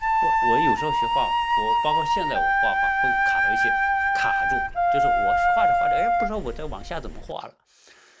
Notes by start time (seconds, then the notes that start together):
0.00 A5
0.76 A#5
2.34 G5
4.74 F5